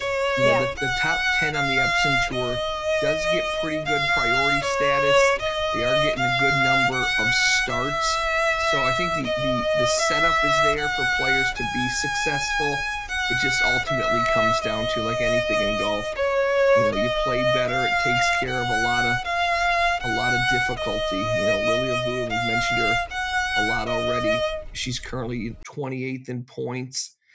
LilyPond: \new Staff \with { instrumentName = "violin" } { \time 4/4 \tempo 4 = 78 cis''4 fis''4 f''4 dis''4~ | dis''4 f''4 cis''4 dis''4 | f''4 fis''4 e''2 | dis''4 e''4 fis''4 gis''4~ |
gis''4 fis''4 e''4 dis''4~ | dis''4 cis''4 dis''4 f''4 | fis''4 f''4 fis''4 dis''4~ | dis''4 f''4 fis''4 dis''4 | }